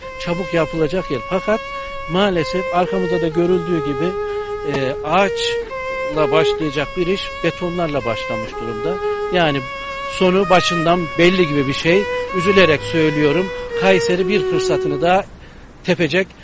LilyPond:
\new Staff \with { instrumentName = "viola" } { \time 4/4 \tempo 4 = 127 c''2 cis''2~ | cis''4 c''4 ais'4 gis'4~ | gis'2. ais'4 | c''4 gis'4 cis''2~ |
cis''4 c''4 gis'2 | cis''2 dis''4 cis''4~ | cis''4 b'4 cis''4 b'4~ | b'4 ais'4 fis'2 | }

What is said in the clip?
çabuk yapılacak yer. Fakat maalesef arkamızda da görüldüğü gibi e, ağaçla başlayacak bir iş betonlarla başlamış durumda. Yani sonu başından belli gibi bir şey. Üzülerek söylüyorum. Kayseri bir fırsatını daha tepecek.